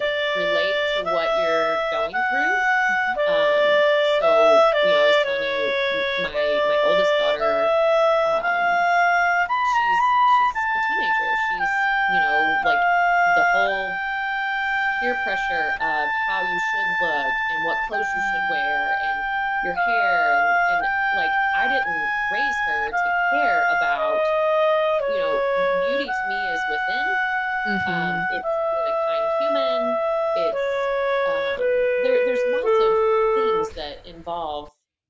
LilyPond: \new Staff \with { instrumentName = "clarinet" } { \time 4/4 \tempo 4 = 57 d''4 e''4 fis''4 d''4 | e''8 d''8 cis''4 d''4 e''4 | f''4 b''16 ais''16 b''8 a''4 g''4 | f''4 g''2 a''4~ |
a''4 g''4.~ g''16 f''4 g''16~ | g''8. gis''4 f''4 dis''4 cis''16~ | cis''8. fis''2~ fis''16 e''4~ | e''4 cis''4 b'4 a'4 | }